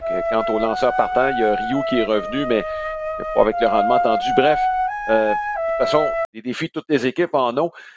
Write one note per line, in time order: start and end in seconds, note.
0.00 0.68 E5
0.68 1.73 F#5
1.73 2.07 E5
2.10 3.49 D#5
3.49 4.19 F5
4.19 4.87 F#5
4.87 5.56 G#5
5.56 6.25 E5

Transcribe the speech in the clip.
quant aux lanceurs partants, il y a Ryu qui est revenu, mais pas avec le rendement attendu. Bref, de toute façon, les défis, toutes les équipes en ont.